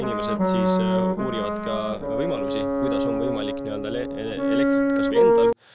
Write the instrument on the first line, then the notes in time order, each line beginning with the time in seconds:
bassoon
0.00 G#3
0.37 F#3
1.16 G#3
2.00 C#3
4.35 C#4
5.13 A#3